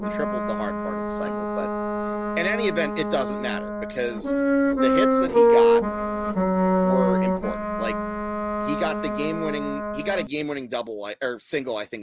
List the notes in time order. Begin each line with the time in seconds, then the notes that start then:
0.00 G#3
4.22 C#4
4.75 C4
5.33 A#3
5.80 G#3
6.34 F#3
7.41 G#3